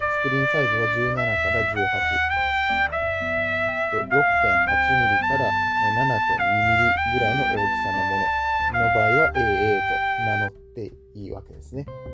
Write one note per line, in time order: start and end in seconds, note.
0.00 1.16 D5
1.16 1.74 E5
1.75 2.30 F#5
2.30 2.88 G5
2.91 4.08 E5
4.10 4.67 F5
4.67 5.22 G5
5.22 6.38 A5
6.38 6.97 F5
6.97 7.55 G5
7.56 8.72 A5
8.73 9.31 F5
9.34 10.49 G5